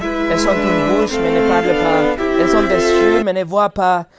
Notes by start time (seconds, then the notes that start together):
0.00 G#3 E4 B4 E5
0.55 D4
1.09 A3 C4 A4 F5
1.63 B3 D4
2.17 C4 E4 G4 E5
2.70 F4 A4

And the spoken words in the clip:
Elles sont une bouche, mais ne parlent pas. Elles sont des yeux, mais ne voient pas.